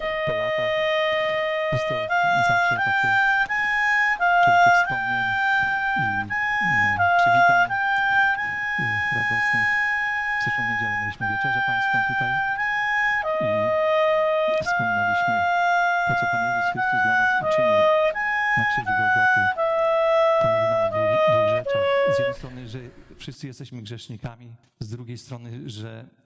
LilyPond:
\new Staff \with { instrumentName = "clarinet" } { \time 4/4 \tempo 4 = 86 dis''2. f''4 | g''4 gis''4 f''4 g''4~ | g''4 gis''4 f''4 g''4 | gis''1 |
g''2 gis''4 dis''4~ | dis''4 f''2. | fis''4 dis''4 gis''4 fis''4 | e''2 dis''4 cis''4 | }